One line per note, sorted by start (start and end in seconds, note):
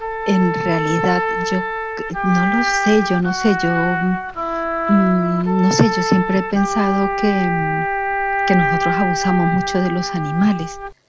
0.00 2.13 A4
2.13 3.22 G4
3.23 4.32 F#4
4.34 5.43 E4
5.45 6.54 A4
6.54 10.90 G4